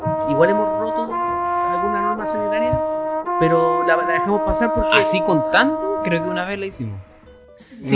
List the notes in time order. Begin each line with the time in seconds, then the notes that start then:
0.00 D#4
1.10 F4
2.19 D#4
3.24 F4
4.31 D#4